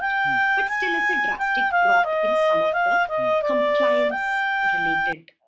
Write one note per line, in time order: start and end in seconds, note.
0.00 0.68 G5
0.68 1.36 G#5
1.37 1.71 G5
1.71 2.05 F5
2.05 2.73 D#5
2.73 3.07 F5
3.08 3.42 D#5
3.42 4.10 D5
4.10 5.13 G5